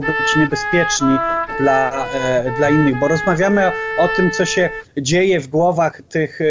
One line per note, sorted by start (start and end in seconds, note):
0.01 0.49 A4
0.50 0.99 G#4
0.99 1.47 E4
1.47 1.92 A4
1.92 2.40 B4
2.45 2.91 A4
2.91 3.39 G#4
3.39 4.84 A4